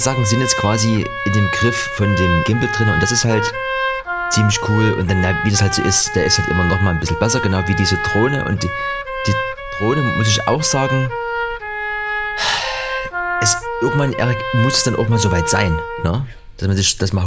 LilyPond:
\new Staff \with { instrumentName = "oboe" } { \time 4/4 \tempo 4 = 119 c''2 cis''2 | c''4 gis'4. ais'8 c''4 | f'4 ais'4 gis'4 g'4 | gis'2 ais'4 gis'4~ |
gis'4 cis''4 c''4 cis''4~ | cis''4 c''4 ais'4 gis'4~ | gis'4 c''4 f'4 ais'4 | c''2 ais'2 | }